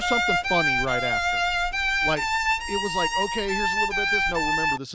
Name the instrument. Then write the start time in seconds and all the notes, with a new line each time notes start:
violin
0.00 F5
0.43 G5
0.87 F5
1.72 G5
2.16 A5
2.60 A#5
3.48 A5
3.90 G5
4.34 A5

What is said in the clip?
something funny right after. Like it was like, okay, here's a little bit of this. No, remember, this